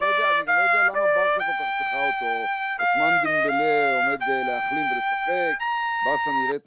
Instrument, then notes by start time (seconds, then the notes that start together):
trumpet
0.00 D5
0.46 F5
0.94 D5
1.39 G5
2.78 F5
3.25 D#5
3.48 F5
4.19 G5
5.59 A#5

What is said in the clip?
לא יודע, אני גם לא יודע למה ברסה כל כך צריכה אותו, אוסמן דמבלה עומד אה, להחלים ולשחק, ברסה נראית